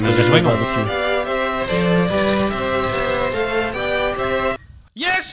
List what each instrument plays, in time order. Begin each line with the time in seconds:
0.00 cello D4, viola F4, violin B4 F5
0.43 cello C4, viola G4, violin C5 E5
0.85 cello B3, violin D5 F5
1.24 cello C4, violin C5 E5
1.67 cello F3, viola A4, violin D5
2.09 cello G3, viola G4, violin B4
2.49 cello C4, violin C5 E5
2.91 cello B3
3.32 cello A3, viola A4, violin F5
3.72 cello B3, viola G4, violin D5 G5
4.15 cello C4, violin C5 E5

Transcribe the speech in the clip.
te zeggen barbecue. Yes!